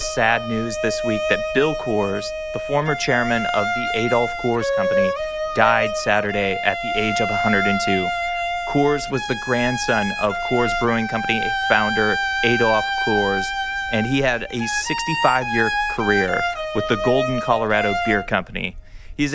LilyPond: \new Staff \with { instrumentName = "violin" } { \time 4/4 \tempo 4 = 105 dis''1~ | dis''4 f''2. | cis''4 dis''2 f''4~ | f''1 |
gis''2 f''4 g''4~ | g''1~ | g''4. gis''8 ais''4 gis''4 | g''8 f''8 dis''2 f''4 | }